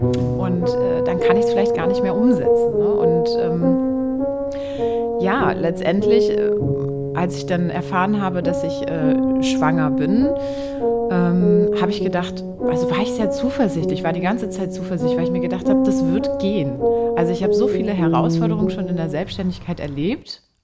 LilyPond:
\new Staff \with { instrumentName = "tuba" } { \time 4/4 \tempo 4 = 100 b,4 b4 ais4 b4 | ais8 gis8 ais4 c'4 cis'4 | ais4 fis4 gis4 cis4~ | cis2 cis'4 c'4~ |
c'4 cis'4 ais4 gis4 | fis4 b4 cis'4 fis4~ | fis4 b4 c'4 cis'4 | ais4 gis8 fis8 e4 fis4 | }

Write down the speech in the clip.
mhm. und äh, dann kann ich es vielleicht gar nicht mehr umsetzen. Ne? Und ähm, ja, letztendlich, äh, als ich dann erfahren habe, dass ich äh, schwanger bin, ähm, habe ich gedacht, also war ich sehr zuversichtlich, war die ganze Zeit zuversichtlich, weil ich mir gedacht habe, das wird gehen. Also ich habe so viele Herausforderungen schon in der Selbstständigkeit erlebt